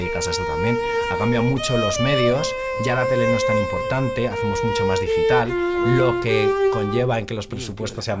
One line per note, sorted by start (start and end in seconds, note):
0.00 1.56 A#4
1.56 1.95 D#5
1.95 2.34 D5
2.36 4.30 C5
4.30 5.05 A#4
5.05 5.44 A4
5.48 6.26 F4
6.27 7.05 G4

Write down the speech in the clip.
dedicas a esto también, ha cambiado mucho los medios, ya la tele no es tan importante, hacemos mucho más digital, lo que conlleva en que los presupuestos sean